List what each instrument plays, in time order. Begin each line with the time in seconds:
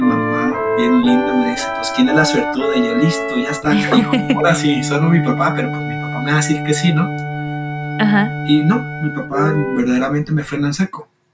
0.00 tuba D4, trombone F4, horn A4, trumpet D5
0.51 tuba A3, trombone E4, trumpet C5
1.04 tuba B3, trombone D4, horn G4, trumpet G5
1.54 tuba C#4, trombone E4, horn A4
2.04 trombone D4, tuba D4, trumpet F#5
2.58 tuba A3, trombone C#4, trumpet E5
3.62 tuba D3, trombone D4, trumpet F#5
9.30 tuba G3, horn G4, trumpet B4